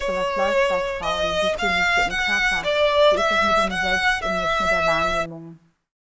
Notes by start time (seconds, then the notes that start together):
0.00 C#5
1.02 D#5
1.58 F5
2.10 F#5
2.64 D5
3.17 E5
3.70 F#5
4.21 E5